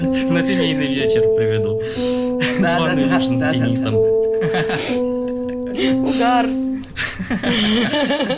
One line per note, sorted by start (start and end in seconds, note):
0.00 0.97 C4
0.98 1.95 A3
1.95 2.91 B3
2.91 3.88 C4
3.89 4.86 A3
4.87 5.80 B3
5.80 6.77 C4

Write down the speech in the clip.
На семейный вечер приведу. Званый ужин с Денисом. Угар.